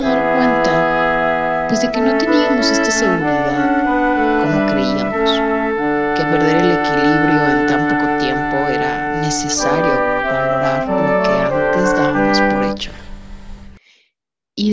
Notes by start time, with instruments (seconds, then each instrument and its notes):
0.00 bassoon E3, clarinet B3, oboe G#4, flute E5
1.92 bassoon A3, clarinet C#4, oboe A4
2.23 bassoon B3, clarinet D4
2.54 bassoon C#4, clarinet E4
2.88 bassoon A3, clarinet C#4
3.18 bassoon D4, clarinet D4, flute F#5
3.54 bassoon C#4
3.84 bassoon B3, oboe B4
4.14 bassoon A3
4.44 bassoon G3, flute E5
5.10 bassoon A3, clarinet C#4, oboe A4
5.76 bassoon D3, clarinet D4, flute F#5
9.56 bassoon B3, oboe G4, flute D5
10.21 clarinet C4, bassoon C4, flute E5
10.86 bassoon F#3, oboe A4, flute D5
11.15 clarinet A3
11.49 bassoon D3, clarinet D4, oboe G4, flute C5
11.82 oboe F#4
12.13 bassoon G3, oboe G4, flute B4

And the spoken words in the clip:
dar cuenta pues de que no teníamos esta seguridad como creíamos que perder el equilibrio en tan poco tiempo era necesario para valorar lo que antes dábamos por hecho. Y